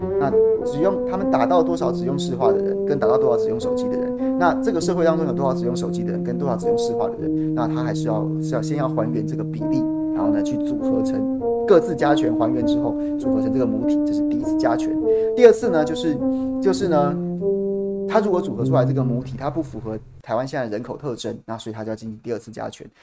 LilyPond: \new Staff \with { instrumentName = "tuba" } { \time 4/4 \tempo 4 = 100 g8 a8 b4 c'4 f4 | g4 a4 b4 c'4 | f2. ais4 | dis1 |
dis'4 d'4 c'4 ais4 | dis'4 d'4 c'4 d'4 | dis'4 a4 b4 c'4 | f4 g2 c4 | }